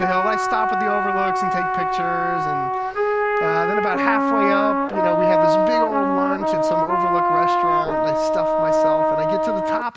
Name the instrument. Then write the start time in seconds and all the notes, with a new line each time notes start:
trombone
0.00 F#4
2.95 G#4
3.93 C#4
4.92 D#4
5.90 C#4
6.39 D#4
6.88 F4
7.88 D#4